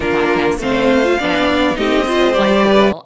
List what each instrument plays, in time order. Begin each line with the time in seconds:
0.00 cello A#3, viola D4, violin F4 A#4
0.58 cello A3, viola C4, violin C5 F5
1.04 viola F4
1.18 cello B3, viola D4, violin D5
1.75 cello C4, viola D#4, violin G4 D#5
2.06 viola F4, violin C5
2.33 cello G3, viola G4, violin D5
2.66 violin B4